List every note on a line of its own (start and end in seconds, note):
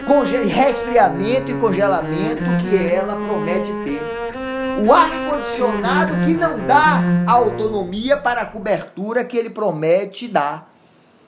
0.00 0.50 C#4
0.52 1.02 A#3
1.02 1.99 C#3
1.99 2.36 D#3
2.39 2.63 F3
2.63 2.88 F#3
2.89 3.88 G#3
3.88 4.33 A#3
4.33 4.83 C4
4.87 5.08 C#4
5.08 5.33 C4
5.34 5.58 A#3
5.58 5.83 G#3
5.83 6.07 F#3
6.09 6.34 F3
6.34 6.57 D#3
6.57 6.82 C3
6.84 7.33 F3
7.33 7.82 A#2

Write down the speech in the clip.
resfriamento e congelamento que ela promete ter o ar-condicionado que não dá autonomia para a cobertura que ele promete dar.